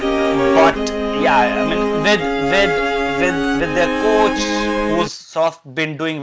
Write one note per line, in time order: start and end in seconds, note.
0.00 0.73 A#3
0.00 0.73 C#4
0.00 0.72 G4
0.00 0.36 D#5
0.37 0.73 C#5
0.73 2.18 G#3
0.73 2.17 C4
0.73 4.35 G#4
0.73 2.19 D#5
2.19 3.63 C#4
2.19 3.25 F5
3.25 3.61 F#5
3.63 4.35 C4
3.63 5.08 D#4
3.63 5.08 G#5
4.35 5.08 G#3
4.35 5.08 C5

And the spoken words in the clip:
but yeah, I mean, with with with with their coach, who's sort of been doing